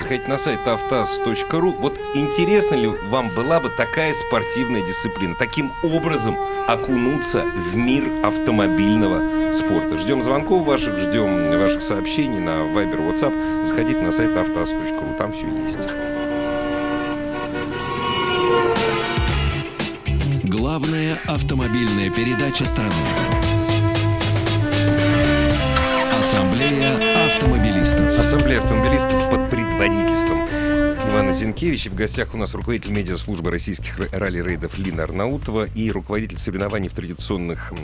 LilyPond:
\new Staff \with { instrumentName = "cello" } { \time 4/4 \tempo 4 = 61 g'2 gis'4 ais'4~ | ais'2 g'4 f'4 | dis'2. d'4 | dis'1 |
d'2 g'2~ | g'2 f'4 e'4~ | e'4 d'4 c'4 a4 | d'4 c'4 e'4 d'8 c'8 | }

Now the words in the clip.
Заходите на сайт автаз.ру. Вот интересно ли вам была бы такая спортивная дисциплина? Таким образом окунуться в мир автомобильного спорта. Ждем звонков ваших, ждем ваших сообщений на Viber, WhatsApp. Заходите на сайт автаз.ру. Там все есть. Главная автомобильная передача страны. Ассамблея автомобилистов. Ассамблея автомобилистов под предводительством Ивана Зинкевича. В гостях у нас руководитель медиаслужбы российских ралли-рейдов Лина Арнаутова и руководитель соревнований в традиционных